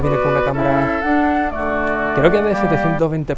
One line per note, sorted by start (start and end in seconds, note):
0.00 0.50 B3
0.00 0.53 F#4
0.00 0.52 B4
0.00 0.51 D5
0.52 1.02 C#4
0.52 1.03 E4
0.52 1.52 A4
0.52 1.01 E5
1.01 1.48 D4
1.01 1.53 D4
1.01 1.49 F#5
1.48 2.48 A3
1.48 2.51 F#4
1.48 2.99 D5
1.56 2.52 D3
2.50 2.99 G3
2.50 2.99 A#3
2.50 2.99 G4